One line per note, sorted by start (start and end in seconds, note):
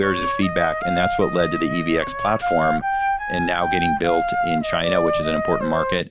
0.01 0.41 C#5
0.41 0.81 D#5
0.81 1.20 F5
1.20 2.00 D#5
2.00 2.40 C#5
2.41 2.81 F5
2.81 3.18 G5
3.18 3.58 G#5
3.60 4.00 G5
4.02 4.61 F5
4.61 4.81 D#5
4.82 5.21 D5
5.21 5.59 D#5
5.59 5.99 C5